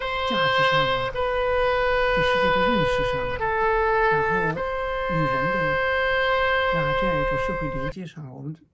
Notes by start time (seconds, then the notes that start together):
0.00 C5
1.14 B4
3.40 A4
4.55 C5